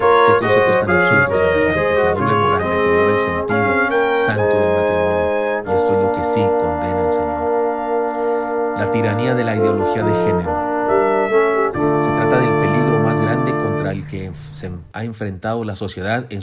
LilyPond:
<<
  \new Staff \with { instrumentName = "trumpet" } { \time 4/4 \tempo 4 = 138 cis''4 dis''4 f''4 dis''4~ | dis''4 cis''4 dis''2 | f''4 g''4 gis''2~ | gis''4 f''2.~ |
f''1~ | f''1~ | f''4 e''2 d''4~ | d''1 | }
  \new Staff \with { instrumentName = "horn" } { \time 4/4 ais'4 c''4 cis''2 | c''4 gis'2.~ | gis'4 ais'4 c''2~ | c''4 ais'2.~ |
ais'1~ | ais'2 f'4 a'4 | ais'2 a'8 g'8 f'4~ | f'1 | }
  \new Staff \with { instrumentName = "trombone" } { \time 4/4 f'4 fis'4 gis'4 ais'4 | gis'8 fis'8 f'4 c'2 | cis'2 dis'2~ | dis'4 d'2.~ |
d'1~ | d'2 c'8 d'8 dis'4 | d'2 cis'4 a4~ | a1 | }
  \new Staff \with { instrumentName = "tuba" } { \time 4/4 ais4 gis8 fis8 f8 cis8 fis8 dis8 | gis4 cis4 gis2 | cis'8 c'8 ais4 gis2~ | gis4 ais2.~ |
ais1~ | ais2 a4 f4 | ais4 g4 a4 d4~ | d1 | }
>>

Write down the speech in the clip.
Qué conceptos tan absurdos y aberrantes. La doble moral deteriora el sentido santo del matrimonio, y esto es lo que sí condena el Señor. La tiranía de la ideología de género. Se trata del peligro más grande contra el que se ha enfrentado la sociedad en